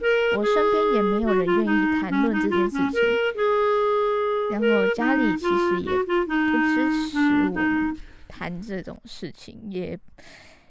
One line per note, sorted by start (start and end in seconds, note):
0.00 0.40 A#4
0.40 1.23 G#4
1.23 1.44 F#4
1.44 1.63 F4
1.63 2.05 D#4
2.08 2.29 C#4
2.30 2.48 D#4
2.48 2.69 F4
2.70 2.91 C#4
2.92 3.34 A#4
3.35 4.58 G#4
4.58 4.97 A#4
4.97 5.39 D#4
5.40 5.82 F4
5.83 6.04 F#4
6.06 6.26 F4
6.26 7.10 D#4
7.11 7.52 D4
7.52 7.94 D#4